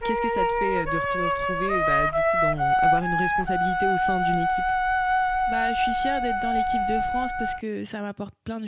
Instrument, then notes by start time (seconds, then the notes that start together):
flute
0.01 A#4
0.85 C#5
1.68 D#5
2.12 E5
2.57 F#5
3.01 G#5
3.45 F#5